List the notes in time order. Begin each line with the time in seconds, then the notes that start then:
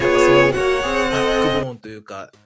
0.00 B3 F4 G#4 C#5
0.51 A#3 F#4 C#5 F#5
0.82 C4 G#4
1.10 A4 D#5